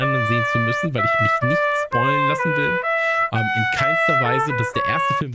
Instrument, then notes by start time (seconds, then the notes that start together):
trumpet
0.00 D5
0.97 E5
1.40 D5
1.91 C5
2.38 B4
2.82 E5
3.34 F#5
3.77 E5
4.24 A4
4.48 B4
4.74 C#5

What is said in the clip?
anderen sehen zu müssen, weil ich mich nicht spoilen lassen will. Ähm, in keinster Weise. Das ist der erste Film,